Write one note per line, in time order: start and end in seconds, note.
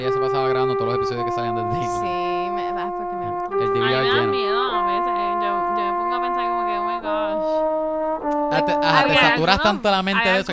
0.00 1.15 G4
1.15 3.50 F4
3.50 4.68 G4
4.70 7.02 F4
7.02 8.20 D#4
8.22 9.40 D4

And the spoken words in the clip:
ya se pasaba grabando todos los episodios que salían de Dateline Sí, me, ah, porque me gusta mucho. El A mí DVR me da lleno. miedo a veces. eh, Yo, yo me pongo a pensar como que, oh my gosh. Ah, te, ajá, te saturas algunos- tanto la mente de eso